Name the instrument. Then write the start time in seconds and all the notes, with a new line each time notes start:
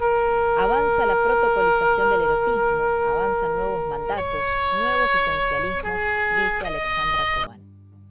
oboe
0.00 A#4
4.16 C#5
5.83 G#4
6.64 D#5